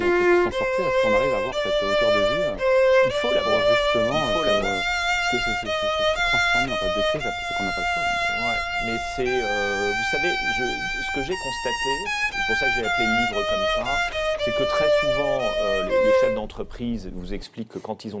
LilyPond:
\new Staff \with { instrumentName = "violin" } { \time 4/4 \tempo 4 = 117 f'4 c''2 d''4~ | d''4 c''4 d''2 | dis''4 f''2 dis''4 | f''4 dis''4 f''2~ |
f''2 g''2~ | g''2 ais''4. gis''8 | g''4 f''4 dis''4 f''8 dis''8 | d''2 dis''4 c''4 | }